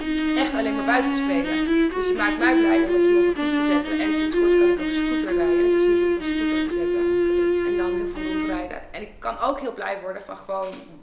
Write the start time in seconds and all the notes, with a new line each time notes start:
0.00 D#4
0.49 C#4
1.44 D#4
1.66 E4
1.91 F#4
2.16 D#4
2.40 E4
2.86 F4
3.36 D4
3.83 D#4
4.32 F4
4.77 D#4
5.29 F4
6.20 D#4
6.68 F4
8.15 D#4